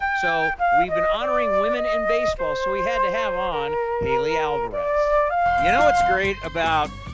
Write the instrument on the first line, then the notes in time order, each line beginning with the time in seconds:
flute
0.00 G5
0.58 F5
0.88 D#5
1.20 D5
1.76 D#5
2.38 C5
3.51 A#4
4.72 D5
5.29 F5